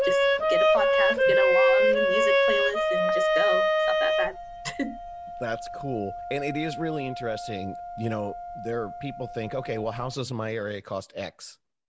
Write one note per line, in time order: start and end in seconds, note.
0.00 0.39 C#5
0.39 0.76 D#5
0.76 1.15 C#5
1.17 1.94 C5
1.94 2.72 C#5
2.73 4.28 D#5
4.28 10.12 F5